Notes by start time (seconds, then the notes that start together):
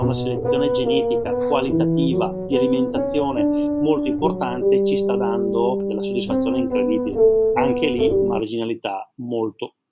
0.00 B2
0.44 B3
0.84 A#3
1.25 B3
1.69 E3
2.11 F#3
2.51 B3
2.95 C#4
3.34 D4
4.22 F#3
4.59 G3
6.29 C4
6.70 B3
7.15 A3
7.55 B3
7.98 A3
8.10 G3